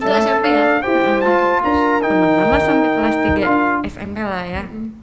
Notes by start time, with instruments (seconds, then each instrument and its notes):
0.00 tuba C#4, trombone A4, horn E5, trumpet A5
0.41 tuba D4, horn D5, trumpet F5
0.82 tuba E4, trombone G4, horn C5, trumpet G5
1.21 tuba F4, trombone F4, trumpet A5
1.63 tuba D4, horn A#4, trumpet A#5
2.01 trombone D#4, tuba D#4, trumpet G5
2.40 tuba D#3
2.63 tuba D#4
3.41 tuba D4, trombone F4, trumpet F5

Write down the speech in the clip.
Itu cuman SMP ya? heeh, Oke, terus? temenan lah sampai kelas 3 SMP lah ya Mm-mm.